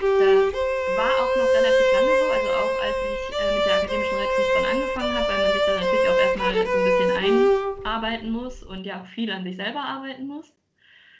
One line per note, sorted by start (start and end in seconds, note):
0.00 0.53 G4
0.53 3.31 C5
3.31 3.87 D5
3.88 4.99 C5
4.99 5.81 D5
5.81 6.36 C5
6.38 6.52 B4
6.53 6.65 A4
6.65 7.20 B4
7.21 7.77 G4